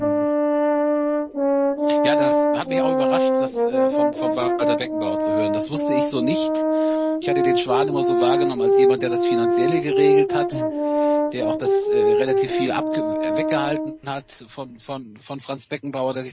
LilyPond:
\new Staff \with { instrumentName = "horn" } { \time 4/4 \tempo 4 = 137 d'2. cis'4 | d'2 c'2 | ais8 c'8 d'8 dis'8 f'8 d'8 dis'4~ | dis'4 d'4 dis'2~ |
dis'8 f'4 g'8 f'4. g'8~ | g'8 f'2 g'4 f'8 | dis'8 d'4. dis'8 g'8 gis'4 | g'8 f'8 dis'2. | }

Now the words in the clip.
nämlich? Ja, das hat mich auch überrascht, das äh, vom, vom Walter Beckenbauer zu hören. Das wusste ich so nicht. Ich hatte den Schwan immer so wahrgenommen als jemand, der das Finanzielle geregelt hat. Hm der auch das äh, relativ viel weggehalten hat von, von, von Franz Beckenbauer, der sich